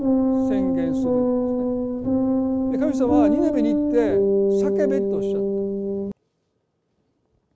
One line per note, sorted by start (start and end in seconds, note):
0.00 1.02 C4
1.02 2.03 B3
2.04 3.06 C4
3.08 4.08 D4
4.08 6.11 G3